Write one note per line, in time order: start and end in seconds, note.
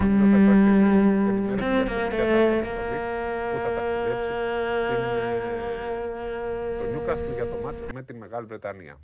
0.00 1.57 G3
1.60 1.87 C4
1.87 2.11 A#3
2.11 2.63 A3
2.63 7.89 A#3